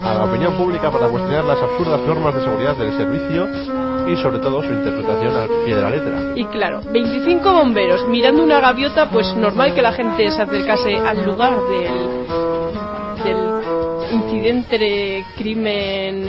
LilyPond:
\new Staff \with { instrumentName = "bassoon" } { \time 4/4 \tempo 4 = 132 fis4. gis8 ais8 fis8 b4 | b,4 c'4 cis'2 | c'2 cis'4 a4 | ais8 c'8 cis'4 gis4 cis'4~ |
cis'4 b4 ais4 gis4 | fis4 f4 e'8 dis'8 cis'8 b8 | a8 fis8 b4 b,4 e4 | gis4 a4 e4 a,4 | }